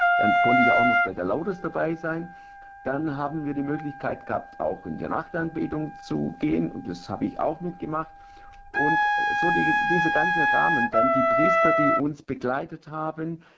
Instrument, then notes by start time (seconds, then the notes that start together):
trumpet
0.00 F5
1.08 G5
8.73 G#5
10.92 E5